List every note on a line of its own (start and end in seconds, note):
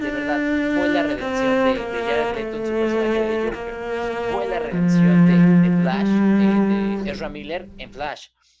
0.00 1.18 D4
1.20 1.76 C4
1.76 2.34 A#3
2.34 3.52 A3
3.53 4.71 A#3
4.72 5.89 F3
5.89 7.07 G3